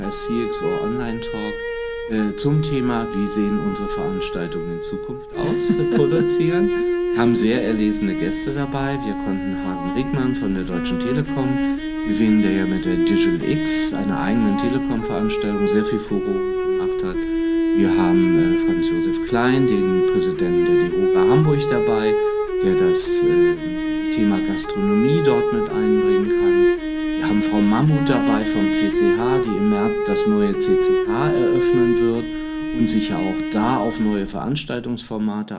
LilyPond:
\new Staff \with { instrumentName = "viola" } { \time 4/4 \tempo 4 = 56 gis'4 ais'4 gis'2~ | gis'4 f'2 dis'4 | cis'2 b8 cis'8 dis'4 | e'8 dis'8 cis'4 gis'4 fis'4 |
e'2 fis'4 f'8 fis'8 | gis'4 fis'8 f'8 dis'4 gis'4 | fis'8 f'8 dis'4 cis'8 dis'8 f'16 fis'16 gis'8~ | gis'8 fis'8 f'4 dis'2 | }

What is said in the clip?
als CXO Online-Talk äh, zum Thema, wie sehen unsere Veranstaltungen in Zukunft aus, produzieren haben sehr erlesene Gäste dabei. Wir konnten Hagen Riegmann von der Deutschen Telekom gewinnen, der ja mit der Digital X, einer eigenen Telekom-Veranstaltung, sehr viel Furore gemacht hat. Wir haben äh, Franz Josef Klein, den Präsidenten der DEHOGA Hamburg dabei, der das äh, Thema Gastronomie dort mit einbringen kann. Wir haben Frau Mammut dabei vom CCH, die im März das neue CCH eröffnen wird und sich ja auch da auf neue Veranstaltungsformate